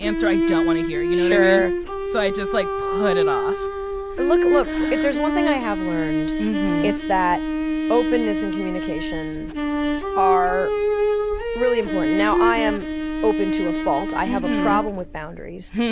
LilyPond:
\new Staff \with { instrumentName = "viola" } { \time 4/4 \tempo 4 = 129 e'2 f'2 | g'1~ | g'4 f'4 dis'4 d'4 | dis'2 d'4 dis'4~ |
dis'1~ | dis'8 d'4 g'4 gis'4.~ | gis'8 ais'4 dis'4 f'8 d'8 dis'8~ | dis'2. d'4 | }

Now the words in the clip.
answer I don't want to hear. You know what I mean? So I just like put it off. look, look. If there's one thing I have learned, Mm-hmm. it's that openness and communication are really important. Now, I am open to a fault. I have Mm-hmm. a problem with boundaries.